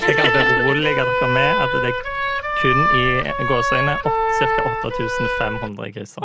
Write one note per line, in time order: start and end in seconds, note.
0.00 0.81 A4
0.82 2.04 B4
2.04 2.42 C#5
2.42 3.23 D5
3.27 4.04 C#5
4.04 4.85 A4
4.89 5.69 B4